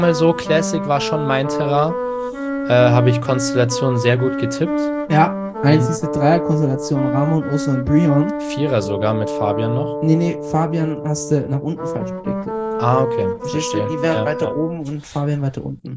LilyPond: \new Staff \with { instrumentName = "bassoon" } { \time 4/4 \tempo 4 = 130 b4 g4 a4 d4 | b4 cis'4 d'4 cis'4 | b4 cis'4 d'4 g4 | a4 d2 d'4 |
cis'4 d'2 d4~ | d1~ | d4. e8 fis8 g8 a4 | ais4 b2. | }